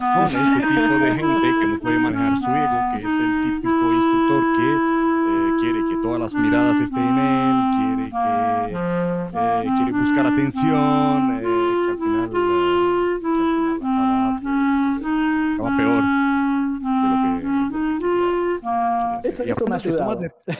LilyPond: \new Staff \with { instrumentName = "clarinet" } { \time 4/4 \tempo 4 = 100 b8 cis'8 dis'4 e'4 dis'8 cis'8 | b4 dis'4 e'2~ | e'2~ e'8 d'4 c'8~ | c'4. ais4 f4 ais8 |
c'8 d'4 c'4. f'4 | e'8 f'4. e'4 c'4 | cis'4 dis'4 cis'2 | c'4 cis'8 dis'8 f'4 ais4 | }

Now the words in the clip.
Son este tipo de gente que no puede manejar su ego, que es el típico instructor que eh, quiere que todas las miradas estén en él, quiere que eh, quiere buscar atención, eh, que al final que al final acaba pues acaba peor de lo que, de lo que quería lo que quería hacer. Eso, eso me ha ayudado.